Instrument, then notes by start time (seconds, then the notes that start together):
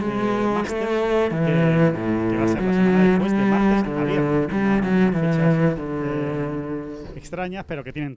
cello
0.00 G#3
0.68 A3
1.31 E3
1.94 A2
2.58 F#3
3.20 G3
3.85 D3
4.51 G3
4.83 F#3
5.12 E3
5.76 D3